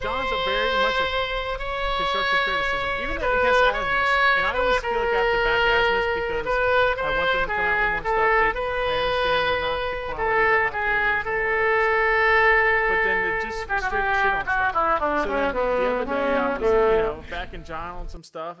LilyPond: \new Staff \with { instrumentName = "oboe" } { \time 4/4 \tempo 4 = 112 c''2. cis''4~ | cis''2 b'4 cis''4~ | cis''8 b'8 ais'2. | b'4 c''4 gis'4 a'4 |
b'2. a'4 | gis'4 a'2.~ | a'4. g'16 fis'16 g'4 fis'8 e'8 | d'8 cis'8 b4 cis'4 a4 | }